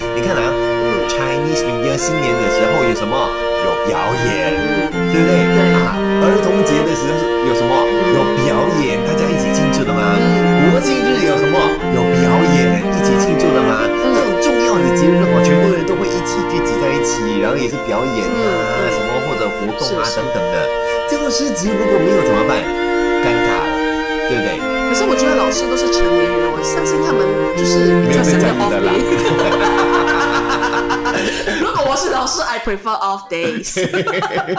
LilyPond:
<<
  \new Staff \with { instrumentName = "violin" } { \time 4/4 \tempo 4 = 61 d''4. dis''8 f''4 d''4 | g''4 f''4 dis''4 d''4~ | d''4 dis''4 f''4 g''4 | f''4 dis''4 d''4 c''4 |
ais'2 f''2 | d''2 c''4 f''4 | g''4 f''8 dis''8 d''4 c''4~ | c''4 ais'2. | }
  \new Staff \with { instrumentName = "violin" } { \time 4/4 ais'2 c''4 ais'4~ | ais'4 a'4 ais'2~ | ais'2 gis'4 g'4 | a'4 g'4 f'8 ais'4 a'8 |
f'2 c''2 | ais'2 a'4 ais'4~ | ais'4 c''4 ais'2 | a'4 f'2. | }
  \new Staff \with { instrumentName = "viola" } { \time 4/4 f'1 | dis'8 d'8 c'4 g'4 f'4~ | f'4 ais8 c'8 d'2 | c'4 ais8 c'8 d'16 dis'16 f'4 dis'8 |
d'2 f'2~ | f'2 dis'4 f'4 | dis'4 c'4 f'4 g'4 | f'8 dis'8 d'2. | }
  \new Staff \with { instrumentName = "cello" } { \time 4/4 ais,4 ais4 a4 ais4 | dis4 f4 g8 a8 ais4 | gis4 g4 f4 dis4 | f4 g8 a8 ais4 f4 |
ais,2 a2 | ais2 c'4 d'4 | dis'4 a4 ais4 dis4 | f4 ais,2. | }
>>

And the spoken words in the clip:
你看啊，嗯，Chinese New Year 新年的时候有什么？有表演，嗯，对不对？对啊，儿童节的时候有什么？有表演，大家一起庆祝的吗？嗯国庆日有什么？有表演，一起庆祝的吗？嗯这种重要的节日哈，全部人都会一起聚集在一起，然后也是表演啊，什么或者活动啊是是等等的。教师节如果没有怎么办？尴尬了，对不对？可是我觉得老师都是成年人，我相信他们就是比较想要 off day。如果我是老师，I prefer off days。